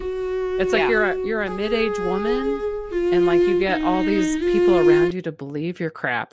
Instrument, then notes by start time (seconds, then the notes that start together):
viola
0.00 F#4
1.46 G#4
2.91 F4
3.68 D#4
4.40 F4